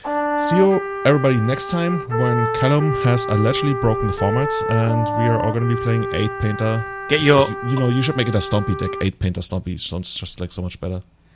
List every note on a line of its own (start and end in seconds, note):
0.05 0.69 D4
0.69 2.08 G4
2.10 2.78 A4
2.78 4.17 G4
4.17 4.86 A4
4.86 5.56 D4
5.57 9.05 G4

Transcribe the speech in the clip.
See you, everybody, next time when Callum has allegedly broken the format and we are all going to be playing 8 Painter Get your you, you know, you should make it a Stumpy deck. Eight painter Stumpy sounds just like so much better.